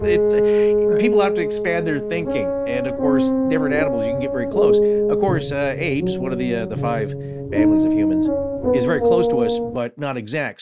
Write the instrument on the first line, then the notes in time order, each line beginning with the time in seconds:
tuba
0.00 G#3
2.25 C#4
2.98 C4
3.76 C#4
4.51 G#3
5.27 C#3
6.00 F#3
6.75 C#3
7.54 D#4
8.25 C#4
8.64 B3
8.99 A#3